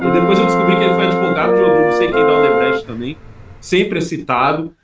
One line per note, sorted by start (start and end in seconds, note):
0.00 1.40 F3
0.00 1.42 C4
0.00 1.40 A4
0.00 1.41 F5
1.40 2.10 A#3
1.40 2.11 F4
1.40 2.12 D5
2.10 2.81 A3
2.10 2.81 C4
2.10 2.85 A4
2.10 2.82 F5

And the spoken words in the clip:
E depois eu descobri que ele foi advogado de, de não sei quem da Odebrecht também. Sempre é citado.